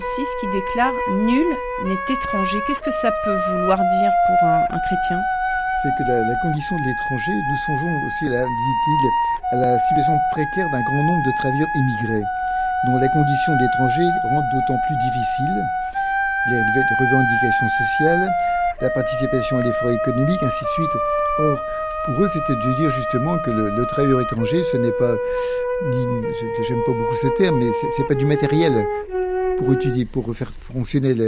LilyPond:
\new Staff \with { instrumentName = "flute" } { \time 4/4 \tempo 4 = 64 b'2 cis''4 dis''4 | f''4 fis''2 gis''4~ | gis''4 ais''4 fis''4 gis''4~ | gis''4 fis''2.~ |
fis''4 g''2~ g''8 f''8 | dis''2 d''4 dis''4~ | dis''2 b'2 | ais'2 gis'4 fis'4 | }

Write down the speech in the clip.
VI qui déclare Nul n'est étranger. Qu'est-ce que ça peut vouloir dire pour un chrétien? C'est que la, condition de l'étranger, nous songeons aussi, dit-il, à la situation précaire d'un grand nombre de travailleurs immigrés, dont la condition d'étranger rend d'autant plus difficile les, revendications sociales, la participation à l'effort économique, ainsi de suite. Or, pour eux, c'était de dire justement que le, travailleur étranger, ce n'est pas, j'aime pas beaucoup ce terme, mais c'est pas du matériel pour étudier, pour faire fonctionner